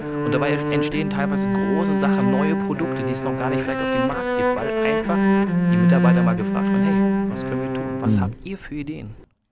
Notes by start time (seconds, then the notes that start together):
0.00 D3
0.94 G3
2.74 C3
3.66 C4
4.12 B3
4.58 A3
5.04 G3
5.47 F3
6.40 G3
7.30 C3